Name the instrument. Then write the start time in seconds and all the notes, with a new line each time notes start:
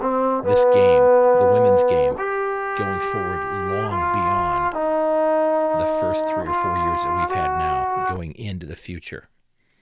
trombone
0.00 C4
0.43 B3
2.17 G4
3.90 F4
4.73 D#4
6.45 F4
7.29 F#4